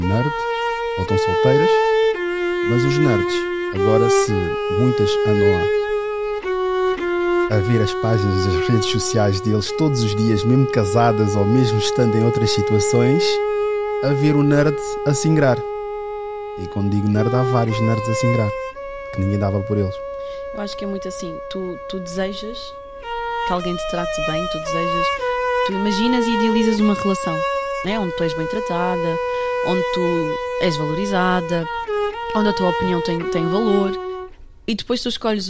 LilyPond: \new Staff \with { instrumentName = "violin" } { \time 4/4 \tempo 4 = 56 ais'4 a'4 f'4. g'8 | gis'2 fis'8 f'8 fis'4~ | fis'4 gis'2.~ | gis'1 |
g'8 c''4 cis''2~ cis''8~ | cis''4. ais'8 dis''4 cis''8 b'8 | ais'4 cis''4 b'2~ | b'4. ais'16 gis'16 ais'4 fis'4 | }